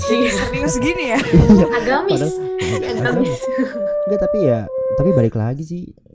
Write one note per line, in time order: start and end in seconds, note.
0.00 0.30 C#5
0.30 1.23 B4
1.23 1.85 A#4
1.87 3.10 F#4
3.11 3.39 B4
3.39 3.70 C5
3.71 4.63 D5
4.65 5.27 C5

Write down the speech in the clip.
Jadi serius gini ya. Iya. agamis. agamis. Enggak tapi ya, tapi balik lagi sih